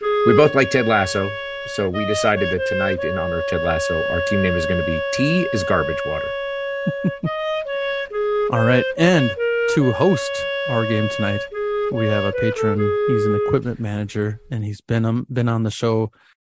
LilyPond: \new Staff \with { instrumentName = "clarinet" } { \time 4/4 \tempo 4 = 141 gis'4 cis''2.~ | cis''8 dis''4 cis''8 c''4 cis''4~ | cis''1~ | cis''1~ |
cis''4 dis''4 cis''4 gis'4 | c''4 cis''4 ais'4 cis''4~ | cis''2. gis'4 | cis''4 b'8 a'8 gis'2 | }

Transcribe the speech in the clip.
we both like Ted Lasso. So we decided that tonight, in honor of Ted Lasso, our team name is going to be T is garbage water. All right. And to host our game tonight, we have a patron. He's an equipment manager and he's been um, been on the show.